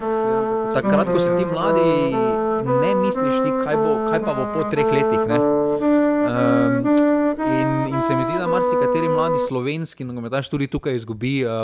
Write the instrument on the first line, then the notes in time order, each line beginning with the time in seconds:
bassoon
0.00 A3
0.83 G3
1.04 F3
1.59 E3
2.11 A3
2.65 B3
3.14 C4
3.71 A3
4.20 G#3
4.75 A3
5.27 D3
5.79 D4
6.33 C#4
6.83 D4
7.37 D#4
7.90 E4
8.43 B3